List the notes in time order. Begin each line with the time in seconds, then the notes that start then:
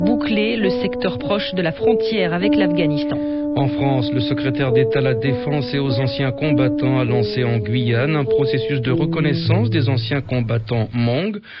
0.00 D4
0.30 C#4
0.60 B3
1.19 C#4
1.79 A3
2.40 D4
4.67 A3
5.24 B3
5.87 C#4
6.45 D4
7.06 G#3
8.24 A3
8.86 E3
9.44 A2